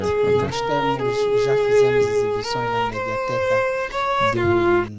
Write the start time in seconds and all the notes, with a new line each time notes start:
0.00 G#4
0.50 A#4
0.99 G#4
2.44 A#4
2.93 C5
3.91 C#5
4.36 F4